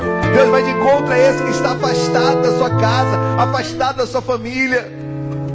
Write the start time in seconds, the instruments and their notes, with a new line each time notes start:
0.00 tuba F3, trombone A3, horn A4, trumpet D5
0.46 trumpet C5
0.90 tuba D3, trombone D4, horn F4, trumpet B4
1.34 trombone C4
1.78 tuba E3, trombone B3, horn E4, trumpet G#4
2.68 tuba A2, trombone C4, trumpet A4